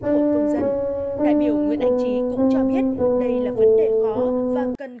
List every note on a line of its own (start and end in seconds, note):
0.02 0.59 D4
0.59 1.18 C#4
1.18 1.78 D4
1.79 2.36 B3
2.36 2.95 C4
2.97 3.55 B3
3.55 4.14 A3
4.14 4.74 B3